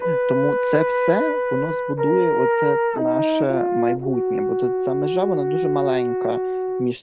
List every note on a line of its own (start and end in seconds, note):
0.00 1.97 B4
1.97 2.96 A#4
2.96 3.46 D#4
3.49 3.99 F4
4.01 6.97 F#4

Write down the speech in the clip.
Тому це все воно збудує оце наше майбутнє. Бо тут ця межа вона дуже маленька між